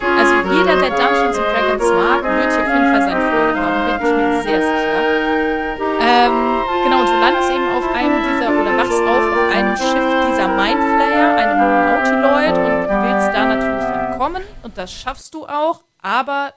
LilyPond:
<<
  \new Staff \with { instrumentName = "flute" } { \time 4/4 \tempo 4 = 135 cis''4. dis''8 f''4 dis''4 | cis''4 dis''4 f''4 dis''4 | f''2 g''2~ | g''4 ais''2 a''4~ |
a''8 g''8 a''2.~ | a''4 g''2. | a''4 f''2 e''4 | d''2 e''2 | }
  \new Staff \with { instrumentName = "oboe" } { \time 4/4 gis'4 ais'8 c''8 cis''4 c''4 | ais'4 gis'2 g'4 | c''4 ais'2.~ | ais'2 c''2~ |
c''2 e''4 a'4 | d''2 c''4. ais'8 | a'2 g'2 | a'4 g'2. | }
  \new Staff \with { instrumentName = "clarinet" } { \time 4/4 f'4 fis'4 gis'4. fis'8 | f'4 dis'4 cis'4 dis'4~ | dis'4 d'4 dis'2~ | dis'4 g'2 f'4~ |
f'2 e'4 f'4~ | f'2 e'2~ | e'4 d'2 c'4~ | c'4 b4 c'4 b4 | }
  \new Staff \with { instrumentName = "bassoon" } { \time 4/4 cis'4 fis4 cis4 gis4 | ais4 c'4 cis'4 c'8 ais8 | gis4 ais4 dis2~ | dis4 dis'4 e'4 f'4~ |
f'4. e'8 d'8 cis'8 d'8 c'8 | ais8 a8 ais8 g8 c'2 | cis'4 d'4 b4 c'4 | f4 g4 c2 | }
>>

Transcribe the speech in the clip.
Also jeder, der Dungeons and Dragons mag, wird hier auf jeden Fall seine Freude haben, bin ich mir sehr sicher. Ähm, genau, und du landest eben auf einem dieser oder wachst auf auf einem Schiff dieser Mindflayer, einem Nautiloid und willst da natürlich entkommen und das schaffst du auch, aber